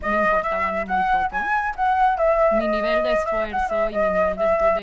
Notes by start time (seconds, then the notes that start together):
0.01 D#5
0.42 E5
0.87 F#5
1.31 G#5
1.76 F#5
2.17 E5
2.60 D#5
3.25 E5
3.51 F#5
3.68 E5
3.92 D#5
4.37 E5